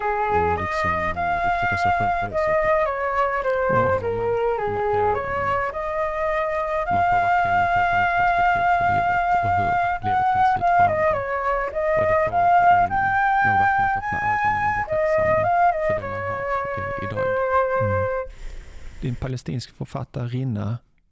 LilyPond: \new Staff \with { instrumentName = "flute" } { \time 4/4 \tempo 4 = 105 gis'4 dis''4 f''2 | dis''4 cis''4 c''4 ais'4 | gis'4 cis''4 dis''2 | f''1~ |
f''4. fis''4 f''8 dis''8 cis''8~ | cis''8 dis''4 f''4 g''4.~ | g''8 gis''4. dis''4 f''8 dis''8 | cis''2 c''2 | }